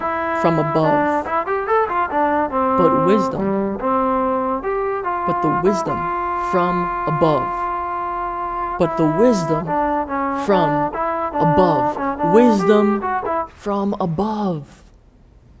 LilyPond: \new Staff \with { instrumentName = "trombone" } { \time 4/4 \tempo 4 = 143 e'2 d'4 e'8 g'8 | a'8 f'8 d'4 c'2 | g4 c'2 g'4 | f'4. e'8 f'2~ |
f'1~ | f'4 e'2 d'4 | cis'4 d'4 e'4 d'4~ | d'8 cis'8 d'4 g'4 fis'8 e'8 | }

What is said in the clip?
from above. But wisdom. But the wisdom from above. But the wisdom from above. Wisdom from above.